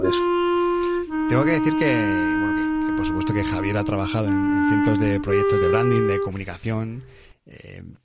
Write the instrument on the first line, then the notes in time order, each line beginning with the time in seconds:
clarinet
0.00 F4
1.06 D#4
4.21 D4
5.25 G4